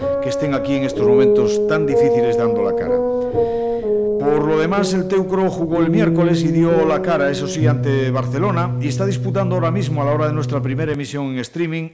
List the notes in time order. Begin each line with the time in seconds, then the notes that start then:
0.00 C#4
0.96 G#3
1.90 A#3
2.86 B3
3.34 A#3
3.81 G#3
4.74 F#3
5.72 E3
6.68 F#3
7.59 B2